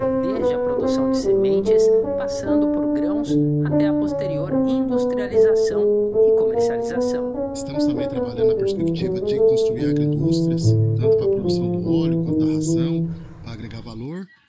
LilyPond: \new Staff \with { instrumentName = "tuba" } { \time 4/4 \tempo 4 = 147 c'4 b4 c'4 g4 | a4 cis'4 d'2 | d4 d'4 cis'4 c'4 | b4 a4 gis4 a4 |
ais4 b4 cis'4 d'8 cis'8 | b8 a8 g8 e8 fis8 gis8 a4 | d4 e4 a,4 a8 g8 | f4 e4 dis4 e4 | }